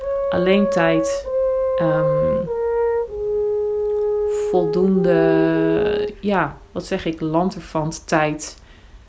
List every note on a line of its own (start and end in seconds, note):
0.00 1.22 C#5
1.24 2.47 C5
2.47 3.08 A#4
3.08 4.91 G#4
4.91 5.51 G4
5.51 6.12 G#4